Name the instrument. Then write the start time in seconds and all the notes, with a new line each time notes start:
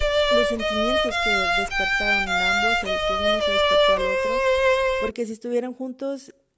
violin
0.00 D5
0.59 D#5
1.10 F5
1.70 G5
2.26 F5
2.85 D#5
3.40 D5
3.97 C5